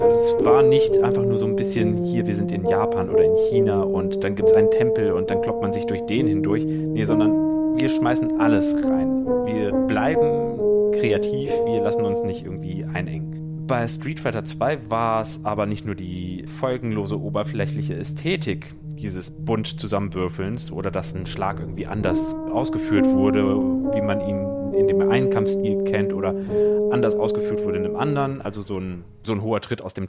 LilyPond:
\new Staff \with { instrumentName = "tuba" } { \time 4/4 \tempo 4 = 68 ais8 a8 g4 f4 ais8 a8 | g4 a4 ais4 dis4 | dis'4. d'8 c'8 b8 c'8 ais8 | gis4 ais4 dis2~ |
dis1~ | dis1~ | dis4 dis'4 c'4 cis'4 | g2 gis2 | }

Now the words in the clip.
Also es war nicht einfach nur so ein bisschen hier, wir sind in Japan oder in China und dann gibt's einen Tempel und dann kloppt man sich durch den hindurch. Nee, sondern wir schmeißen alles rein. Wir bleiben kreativ, wir lassen uns nicht irgendwie einengen. Bei Street Fighter 2 war es aber nicht nur die folgenlose oberflächliche Ästhetik, dieses bunt Zusammenwürfelns oder dass ein Schlag irgendwie anders ausgeführt wurde, wie man ihn in dem einen Kampfstil kennt oder anders ausgeführt wurde in dem anderen, also so ein so ein hoher Tritt aus dem